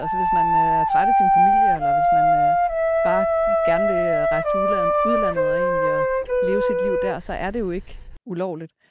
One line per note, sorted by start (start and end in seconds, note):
0.00 0.88 A5
0.88 1.78 G5
1.78 2.68 F5
2.68 4.44 E5
4.44 5.34 D5
5.34 6.24 C5
6.27 7.17 B4